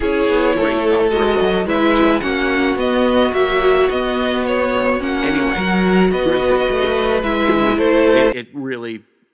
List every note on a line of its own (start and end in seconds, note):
0.00 0.28 C#4
0.00 1.10 E4
0.00 0.55 G#4
0.00 1.10 C#5
0.29 0.56 B3
0.56 1.12 A3
0.56 1.66 A4
1.10 1.39 G#3
1.10 1.66 F#4
1.10 1.66 D#5
1.41 1.65 F#3
1.65 2.20 G#3
1.65 2.21 E4
1.65 2.22 B4
1.65 2.20 E5
2.20 2.75 A#3
2.20 2.77 C#4
2.20 5.55 F#4
2.20 2.76 F#5
2.75 3.31 B3
2.75 3.33 B3
2.75 3.33 D#5
3.32 3.89 F#3
3.32 3.88 A#3
3.32 3.89 E5
3.89 5.00 B3
3.89 4.99 B3
3.89 4.45 D#5
4.46 5.02 C#5
4.99 5.56 A#3
4.99 5.55 C#4
4.99 6.11 F#5
5.55 6.12 F#3
5.55 7.22 F#4
5.55 6.10 A#4
6.11 6.67 B3
6.11 7.76 B4
6.11 7.22 D#5
6.70 7.22 A3
7.22 7.77 G#3
7.22 8.32 E4
7.22 7.78 E5
7.76 8.32 A3
7.76 8.32 A4
7.76 8.32 C5